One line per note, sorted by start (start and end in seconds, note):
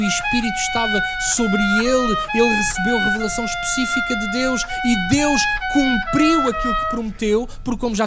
0.00 0.23 F5
0.23 0.43 G#5
0.43 1.34 F#5
1.37 1.82 F5
1.83 2.28 D#5
2.28 2.74 G#5
2.74 3.19 F#5
3.19 4.67 F5
4.67 5.13 F#5
5.16 5.60 G#5
5.60 6.06 F#5
6.06 6.50 E5
6.50 6.96 D#5